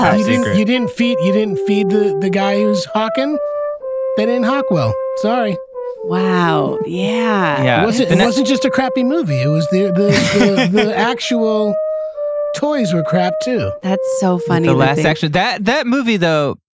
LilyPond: \new Staff \with { instrumentName = "horn" } { \time 4/4 \tempo 4 = 126 c''4. b'8 c''4 g'4~ | g'4 c''4 e''4 d''4 | c''1 | b'8 a'4 g'8 a'8 b'4 d''8~ |
d''8 c''2. d''8~ | d''2~ d''8 ais'4 dis''8~ | dis''4. d''4 dis''4.~ | dis''8 d''8 c''4 ais'2 | }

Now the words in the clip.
what? You didn't. You didn't feed. You didn't feed the the guy who's hawking. They didn't hawk well. Sorry. Wow. Yeah. Yeah. it wasn't. It wasn't just a crappy movie. It was the the the, the actual toys were crap too. That's so funny. the that last they- action. That that movie though,